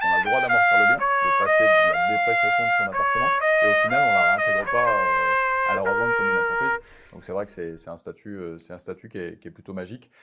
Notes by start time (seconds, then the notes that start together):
0.00 A5
0.25 G5
0.49 F5
0.99 C#5
1.45 D#5
1.93 F5
2.92 C#5
3.40 D#5
3.90 F5
4.37 D#5
4.66 C#5
4.85 C5
5.85 A#4